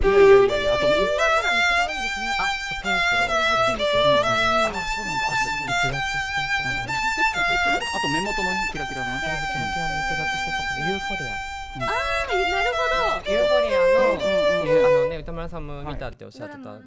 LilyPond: \new Staff \with { instrumentName = "violin" } { \time 4/4 \tempo 4 = 127 g'4 d''4. e''8 f''4 | g''2 f''4 e''4 | d''4 e''4 a''2 | f''8 g''2 a''4 f''8~ |
f''8 ais''4 a''4 g''4.~ | g''1~ | g''4 e''4 f''4 e''4 | d''4 c''4 d''4 b'4 | }